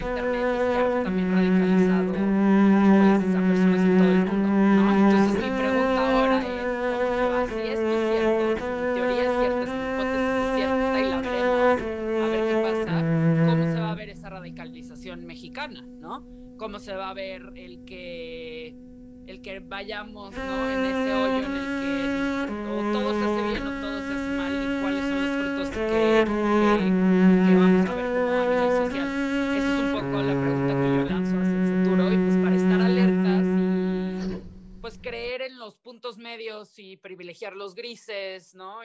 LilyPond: \new Staff \with { instrumentName = "cello" } { \time 4/4 \tempo 4 = 56 b4 fis4 g4 fis4 | g4 c'4 b4 a4 | b4 c'4. b8 a4 | e4 b2.~ |
b2. c'4 | cis'4 gis4 cis'2 | a8 gis8 fis4 b4 cis'4 | cis4 fis2. | }